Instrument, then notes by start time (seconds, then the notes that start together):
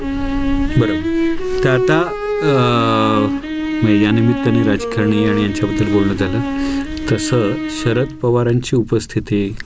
viola
0.00 C#4
0.68 D#4
1.02 E4
1.38 F#4
2.04 G#4
2.72 C#4
3.42 D#4
4.08 C#4
4.78 A#3
5.47 D#4
6.17 C#4
6.85 D#4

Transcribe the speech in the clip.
बरोबर तर आता या निमित्ताने राजकारणी आणि यांच्याबद्दल बोलणं झालं तसं शरद पवारांची उपस्थिती